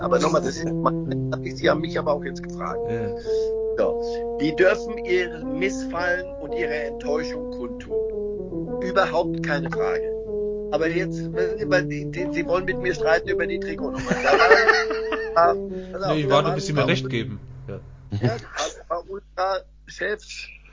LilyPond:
\new Staff \with { instrumentName = "tuba" } { \time 4/4 \tempo 4 = 111 f4 e4 c4 f4~ | f4 ais4 a4 ais4~ | ais2 c'4 cis'4 | ais4 b4. a8 gis8 fis16 e16 |
b4 e4 a4 gis4 | e4 a8 d4 d'8 cis'8 b8 | a8 g4 c'8 b8 a4.~ | a8 g8 fis4 g4 c4 | }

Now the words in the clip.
Aber nochmal, das ist, Sie haben mich aber auch jetzt gefragt. Ja. So. Die dürfen ihr Missfallen und ihre Enttäuschung kundtun. Überhaupt keine Frage. Aber jetzt, Sie, die, Sie wollen mit mir streiten über die Trikotnummer. Da waren, da, nee, ich warte, bis Sie mir recht geben. Ja. Ja, ein paar Ultra-Chefs